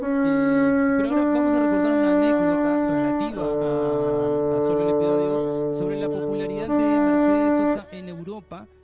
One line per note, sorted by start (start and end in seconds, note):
0.00 1.09 C#4
1.09 3.31 D4
3.35 6.66 D3
6.66 7.77 D4